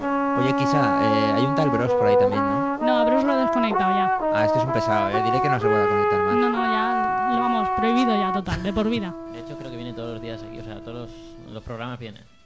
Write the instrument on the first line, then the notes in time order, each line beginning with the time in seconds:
trombone
0.00 C#4
1.85 B3
2.33 C#4
2.79 D#4
3.24 E4
3.73 F#4
4.20 D#4
4.67 E4
5.12 F#4
5.60 G#4
6.55 F#4
8.41 E4